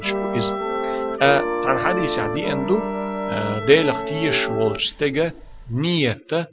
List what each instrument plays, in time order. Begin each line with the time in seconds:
0.00 bassoon G3, horn A#3, saxophone G4, oboe E5
0.58 bassoon A3, horn C4
1.18 bassoon A#3, horn D4, saxophone F4, oboe D5
1.81 bassoon A3
2.40 bassoon G3, saxophone A#4, oboe E5
3.57 bassoon A3, horn C#4, saxophone A4
4.21 saxophone G4